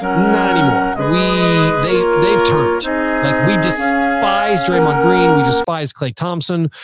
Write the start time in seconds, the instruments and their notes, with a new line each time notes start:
0.00 bassoon F#3, clarinet C#4, oboe A#4, flute F#5
0.95 bassoon G#3, clarinet G#4, oboe B4, flute D#5
1.86 bassoon A#3, clarinet F4, oboe A#4, flute C#5
2.82 bassoon C4, clarinet D#4, oboe G#4, flute D#5
3.76 clarinet C#4, bassoon C#4, flute F5
4.70 bassoon A#3, oboe A#4, flute F#5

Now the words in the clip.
Not anymore. We, they, they've turned. Like we despise Draymond Green. We despise Klay Thompson.